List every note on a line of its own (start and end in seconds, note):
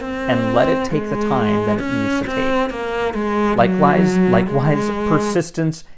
0.00 0.90 C4
0.90 1.79 G#3
1.79 2.23 C#4
2.26 2.69 C4
2.69 3.13 A#3
3.13 3.58 G#3
3.58 4.47 F#3
4.47 5.36 G#3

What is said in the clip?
and let it take the time that it needs to take. Likewise, likewise persistence